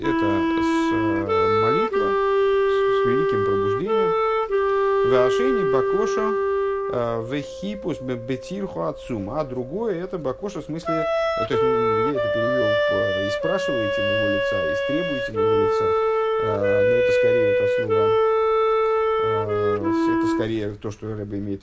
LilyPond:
\new Staff \with { instrumentName = "clarinet" } { \time 4/4 \tempo 4 = 94 e'2 a'4 g'4~ | g'2 a'4 g'4~ | g'2. c''4~ | c''1~ |
c''4 e''4 a'4 d''4~ | d''4 cis''2. | a'2 b'2 | a'2~ a'8 gis'8 e'4 | }